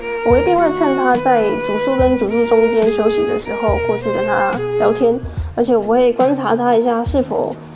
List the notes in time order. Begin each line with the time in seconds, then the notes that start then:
0.00 A#4
0.58 F#4
1.13 B4
2.29 A#4
2.84 G#4
3.45 A#4
4.02 C5
4.56 G#4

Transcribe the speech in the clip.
我一定会趁他在组数跟组数中间休息的时候过去跟他聊天，而且我会观察他一下是否，